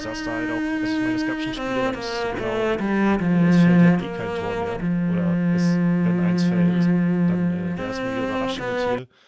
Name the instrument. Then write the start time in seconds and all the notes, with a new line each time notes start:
cello
0.00 D#4
1.56 C4
1.94 A#3
2.39 A3
2.79 G3
3.19 F3
4.00 A#3
4.80 F3
7.77 C4
8.59 B3